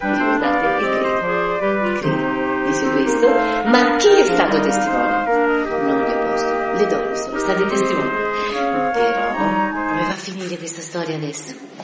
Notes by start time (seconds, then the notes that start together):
0.00 G3 D4 B4 G5
0.18 A3 C5
0.39 B3 D5 F5
0.61 G4
0.81 C4 D#5
1.03 C5
1.20 F3 G#4 D5
1.60 G3 G4 B4
1.80 F4
2.00 C3 D#4 G4 C5
2.82 C4
3.04 A#3
3.22 A3 C5 F5
3.64 A#3 D4 A#4
4.03 D#3 D#4 G5
4.27 F3 D4 F5
4.46 G3 D#4 D#5
4.66 F5
4.85 G#3 C5
5.26 A#3 D4 A#4
5.47 D#5
5.64 D#3 A#3 G4
7.31 D#4 G4 A#4
7.68 C4 C5
8.10 G#3 G#4
8.51 C#4 C#5 F5
8.72 C4
8.92 A#3 A#4
9.14 G#3
9.32 G3 D#4 A#5
9.71 G#3 C5 G#5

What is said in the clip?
Vi ricordate? Il credo. Il credo dice questo, ma chi è stato testimone? Non gli apostoli, le donne sono state testimoni. Però, come va a finire questa storia adesso?